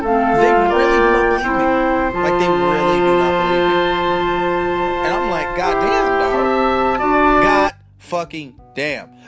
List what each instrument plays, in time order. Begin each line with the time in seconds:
0.00 bassoon A3, oboe A4, flute F5
0.07 clarinet C4
0.35 clarinet F4
0.69 bassoon A#3, oboe D5, flute G5
1.43 bassoon C4, clarinet E4, oboe C5
2.12 bassoon F3, clarinet F4, flute A5
4.92 bassoon F4
5.60 bassoon E4, clarinet G4, flute G5
6.31 bassoon C4, oboe E5, flute A5
6.98 bassoon D4, clarinet F#4, oboe D5